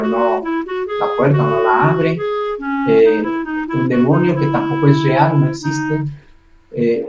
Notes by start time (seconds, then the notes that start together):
0.00 F#4
0.42 E4
0.65 F#4
0.86 G#4
1.30 F#4
2.15 G#4
2.58 C#4
3.03 D#4
3.22 E4
3.44 D#4
3.67 E4
3.89 F#4
4.10 D#4
4.33 E4
5.60 D#4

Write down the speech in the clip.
o no la puerta o no la abre, eh, un demonio que tampoco es real, no existe. Eh,